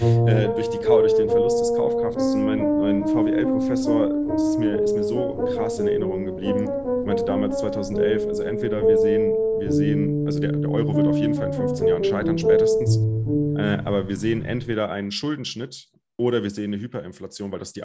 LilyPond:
\new Staff \with { instrumentName = "tuba" } { \time 4/4 \tempo 4 = 140 ais,4 ais4 a4 ais4~ | ais4 c'4 d'4 dis'4 | c'4 d'4 dis'4 gis4 | cis'8 b8 ais8 gis8 fis4 b8 cis'8 |
b8 ais8 c'8 cis'4 gis4.~ | gis8 a2 d4.~ | d4. d'4 cis'8 b8 a8 | g8 e8 a4 a,4 d4 | }